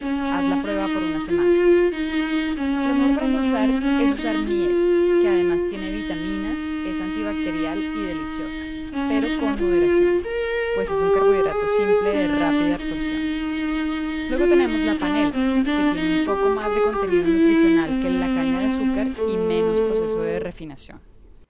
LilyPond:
\new Staff \with { instrumentName = "viola" } { \time 4/4 \tempo 4 = 94 cis'4 dis'4 f'4 dis'4 | cis'4 c'4 cis'8 dis'8 f'4~ | f'4 dis'2.~ | dis'2 cis'8 dis'16 cis'16 f'4 |
ais'4 g'4 gis'4 d'4 | dis'2~ dis'8 f'8 dis'8 d'8 | c'8 d'8 dis'8 g'8 gis'8 g'16 f'16 e'4 | c'2 a2 | }